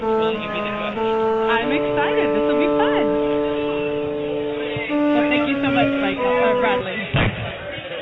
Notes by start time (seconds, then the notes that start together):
0.00 A3
0.32 G#3
0.94 A3
1.60 D3
4.88 D4
5.49 C#4
6.16 B3